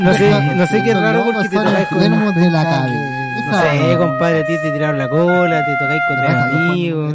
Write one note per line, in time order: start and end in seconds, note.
0.00 1.50 G5
1.50 3.75 G#5
3.78 5.26 D#5
5.26 6.76 F5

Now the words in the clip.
No sé- no sé qué raro porque te tocáis con de la cabeza. No sé, compadre, a ti te tiraron la cola, te tocáis con Te tus amigos,